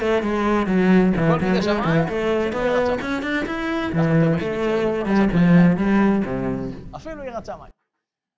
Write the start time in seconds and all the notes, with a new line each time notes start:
0.00 A3
0.22 G#3
0.66 F#3
1.16 E3
1.40 F#3
1.60 G#3
1.84 E3
2.08 A3
2.52 B3
3.01 C#4
3.22 D4
3.46 E4
3.92 E3
4.40 A3
5.06 G3
5.32 F3
5.77 G3
6.25 C3